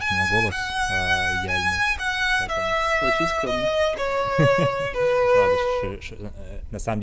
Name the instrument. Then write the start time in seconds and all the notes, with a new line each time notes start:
violin
0.00 G#5
0.51 F#5
1.48 G#5
1.99 F#5
2.48 E5
3.46 D#5
3.97 C#5
4.94 B4